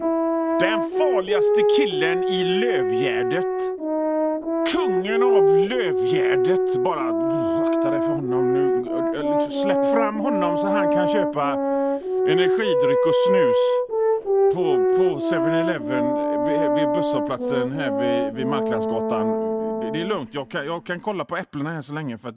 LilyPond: \new Staff \with { instrumentName = "horn" } { \time 4/4 \tempo 4 = 95 e'4. fis'8 gis'4 fis'4~ | fis'2 dis'4 e'8 fis'8 | g'4 fis'2 e'4~ | e'4 fis'4 e'8 d'8 cis'4 |
d'2 cis'4 fis'4 | b'2 a'8 g'8 fis'4 | e'4 d'2~ d'8 b8 | cis'4 a2. | }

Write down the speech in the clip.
Den farligaste killen i Lövgärdet. Kungen av Lövgärdet. Bara akta dig för honom nu. Liksom, släpp fram honom så han kan köpa energidryck och snus på, på 7-Eleven vid, vid busshållplatsen här vid, vid Marklandsgatan. Det, det är lugnt, jag kan, jag kan kolla på äpplena här så länge för